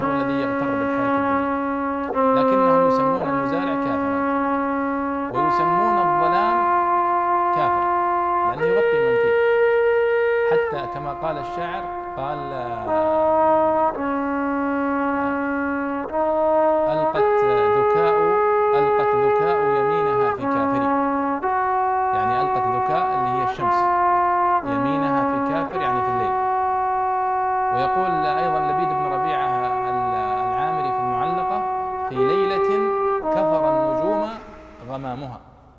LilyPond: \new Staff \with { instrumentName = "trombone" } { \time 4/4 \tempo 4 = 56 cis'2 c'4 cis'4~ | cis'4 f'2. | ais'2 f'2 | dis'4 cis'2 dis'4 |
gis'2. cis'4 | fis'2 f'4 cis'4 | fis'1~ | fis'2 g'4 dis'4 | }